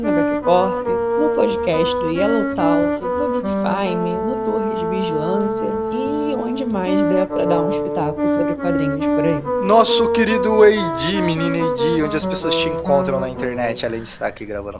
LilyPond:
\new Staff \with { instrumentName = "bassoon" } { \time 4/4 \tempo 4 = 140 d'4 b4 ais2 | b4 cis'4 d'4 b4 | g4 a2.~ | a1 |
d'4 d2 d'4 | cis'4 d'4 b4 ais4 | b4 e'4 dis'8 cis'8 b8 ais8 | gis8 fis8 e4 fis4 b,4 | }